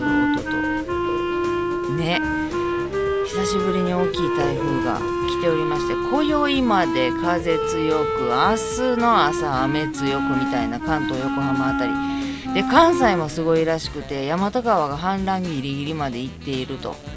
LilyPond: \new Staff \with { instrumentName = "clarinet" } { \time 4/4 \tempo 4 = 145 d'4 dis'4 f'2~ | f'4 dis'4 f'4 g'4 | gis'4. g'8 f'4 e'4 | f'1 |
e'2 a'2~ | a'2 f'4 dis'4 | cis'2 dis'4 cis'4~ | cis'2 c'4 f'4 | }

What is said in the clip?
音とね。久しぶりに大きい台風が来ておりまして今宵まで風強く明日の朝雨強くみたいな関東横浜辺り。で関西もすごいらしくて大和川が氾濫ギリギリまで行っていると。